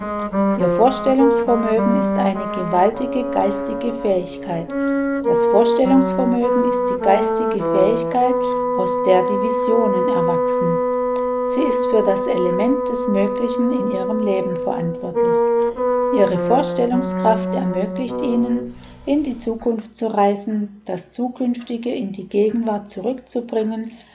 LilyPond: \new Staff \with { instrumentName = "bassoon" } { \time 4/4 \tempo 4 = 103 gis8 g8 f8 gis8 ais8 gis8 g4 | gis4 cis2. | cis'4 ais4 fis4 b4 | a4 e4 b2~ |
b1~ | b1~ | b2 ais4 b4 | f4 fis2 b,4 | }